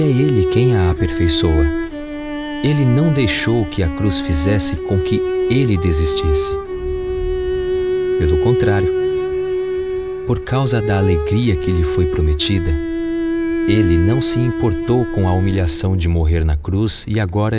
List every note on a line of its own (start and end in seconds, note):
0.00 0.95 F#4
0.96 1.90 E4
1.90 3.81 D4
3.81 4.76 C#4
4.76 5.71 F#4
5.74 6.65 G4
6.65 10.46 F#4
10.47 11.42 G#4
11.44 12.38 F#4
12.38 16.19 E4